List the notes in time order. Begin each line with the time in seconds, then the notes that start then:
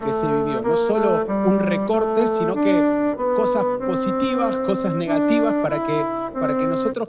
0.00 A3
0.63 A#3
0.93 A3
1.27 G3
1.91 A3
2.53 D4
3.17 B3
3.78 C4
5.06 D4
5.68 E4
6.33 C4